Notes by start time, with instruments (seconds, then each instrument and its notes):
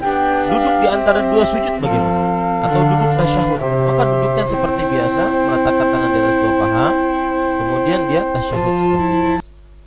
0.00 double bass B3, viola D4, saxophone G4, flute G5
0.47 flute F5
0.89 viola C4, double bass C4, flute E5
1.80 double bass F3, saxophone A4, flute F5
2.68 double bass D3, viola D4
3.14 saxophone B4
3.57 double bass C3, viola G4, saxophone C5, flute E5
4.49 double bass C4, viola E4, flute G5
8.53 double bass F3, viola F4, flute A5
8.99 viola E4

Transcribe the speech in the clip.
duduk di antara dua sujud bagaimana? Atau duduk tasyahud. Maka duduknya seperti biasa, meletakkan tangan di atas dua paha, kemudian dia tasyahud seperti biasa.